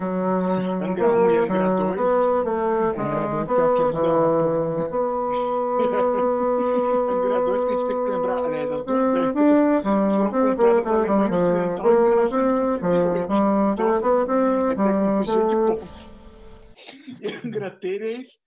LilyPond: \new Staff \with { instrumentName = "bassoon" } { \time 4/4 \tempo 4 = 122 fis2 ais4 fis4 | b4 a4 gis4 b4 | e2 b2~ | b1~ |
b2 c'4 d'4 | g4 c'8 ais8 a8 g8 f4 | ais4 c'4 f4 g4 | a8 b8 c'4 g4 a4 | }